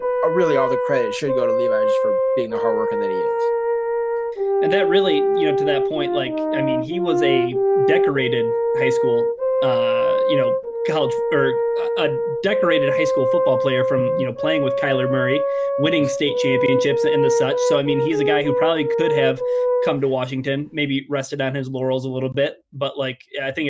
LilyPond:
\new Staff \with { instrumentName = "horn" } { \time 4/4 \tempo 4 = 96 b'2 c''2 | ais'2. g'4~ | g'4. f'8 dis'4 f'4 | g'4 ais'2 c''4~ |
c''4 ais'2. | c''2. cis''4~ | cis''2 b'4 ais'4 | b'8 ais'8 gis'8 b'8 ais'4 b'4 | }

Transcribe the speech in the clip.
uh, really, all the credit should go to Levi just for being the hard worker that he is. And that really, you know, to that point, like, I mean, he was a decorated high school, uh, you know, college or a decorated high school football player from you know playing with Kyler Murray, winning state championships and the such. So I mean, he's a guy who probably could have come to Washington, maybe rested on his laurels a little bit, but like I think